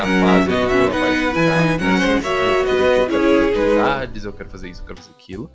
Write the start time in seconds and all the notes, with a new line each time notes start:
0.00 F#3 C#4 A#4 F#5
0.26 E5
0.46 B2 B3 F#4 D#5
0.68 C#4 E5
0.88 B3 D#4 B4 F#5
1.33 E3 E4 G#5
1.57 D#4
1.78 F#3 C#4 A#4 F#5
1.98 G#3 C5
2.21 A#3 F#4 C#5 E5
2.65 B3 B4 D#5
3.07 C#4 E4 G#4 C#5
3.53 G#3 D#4 B4